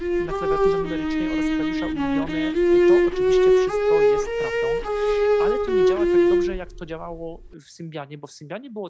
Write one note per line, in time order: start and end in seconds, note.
0.00 0.28 F4
0.29 0.84 G4
0.84 1.96 D#4
1.96 2.24 C#4
2.28 2.54 D#4
2.54 3.11 F4
3.12 3.68 F#4
3.68 4.25 G#4
4.26 4.82 A#4
4.83 5.67 G#4
5.67 5.95 F#4
5.97 6.54 F4